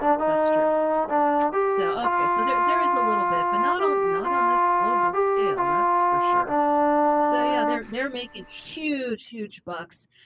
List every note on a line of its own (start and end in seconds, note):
0.00 0.18 D4
0.18 1.08 D#4
1.09 1.52 D4
1.52 1.97 G4
2.03 3.78 F4
3.78 4.23 G4
4.24 5.13 F4
5.13 5.57 G4
5.57 6.46 F4
6.47 7.81 D4